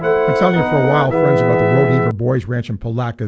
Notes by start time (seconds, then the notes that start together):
0.00 A3 E4 C5 F#5
0.54 B3 D#4 B4
0.81 A4
1.08 E3 B3 G#4 E5